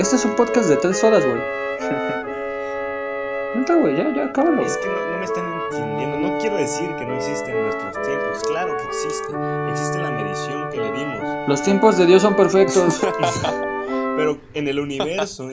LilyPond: <<
  \new Staff \with { instrumentName = "trumpet" } { \time 4/4 \tempo 4 = 134 cis''2 dis''4 e''4 | fis''4 e''2.~ | e''4.~ e''16 d''2 cis''16~ | cis''8. fis''2. e''16~ |
e''4.~ e''16 d''4 cis''4~ cis''16~ | cis''8. d''2.~ d''16 | e''4 fis''2 d''4 | e''8 d''8 c''4 d''4 e''4 | }
  \new Staff \with { instrumentName = "horn" } { \time 4/4 gis'4 cis''4 c''4 cis''4 | dis''4 cis''2.~ | cis''4.~ cis''16 b'2 a'16~ | a'2.~ a'8. b'16~ |
b'8. a'4 b'4 a'4~ a'16~ | a'1~ | a'2. g'4~ | g'4 a'4 g'2 | }
  \new Staff \with { instrumentName = "trombone" } { \time 4/4 e'2 gis'2 | a'4 gis'2.~ | gis'4.~ gis'16 fis'4 e'4~ e'16~ | e'8. d'2.~ d'16~ |
d'8. cis'4 e'4. fis'8 g'16~ | g'8. fis'2.~ fis'16 | cis'4 d'2. | c'8 d'8 e'4 d'4 c'4 | }
  \new Staff \with { instrumentName = "tuba" } { \time 4/4 cis'4 a4 gis4 cis'4 | c'4 cis'2.~ | cis'4.~ cis'16 b8 a8 gis4 a16~ | a8. d4 d'2 gis16~ |
gis8. a4 gis4 a4~ a16~ | a8. d2.~ d16 | a4 d'4 c'4 b4 | c'4 a4 b4 c'4 | }
>>